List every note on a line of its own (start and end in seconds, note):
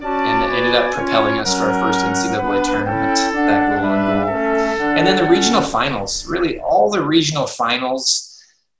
0.00 0.48 C#4
0.00 0.96 F#4
0.00 0.95 D5
0.00 0.46 A5
0.46 0.94 B3
0.46 1.41 G#5
0.94 1.41 C#4
0.94 1.42 F4
0.94 1.44 C#5
1.42 2.40 F#3
1.42 2.38 C#4
1.42 2.37 A#4
1.42 2.84 F#5
2.37 2.87 B3
2.37 2.87 D4
2.37 2.85 B4
2.84 3.32 C#4
2.84 3.35 E4
2.84 3.82 A4
2.84 3.31 G5
3.32 3.79 D4
3.32 4.28 D4
3.32 3.81 F#5
3.80 4.28 G3
3.80 4.26 B4
3.80 4.76 E5
4.26 4.76 A3
4.26 4.76 C#4
4.26 5.69 A4
4.76 5.72 D3
4.76 5.24 D4
4.76 5.71 F#5
5.24 5.72 C#4